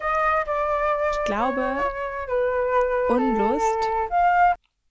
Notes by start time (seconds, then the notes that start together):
0.00 D#5
0.45 D5
1.37 C#5
2.28 B4
3.17 A4
4.09 F5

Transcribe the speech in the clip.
ich glaube, Unlust,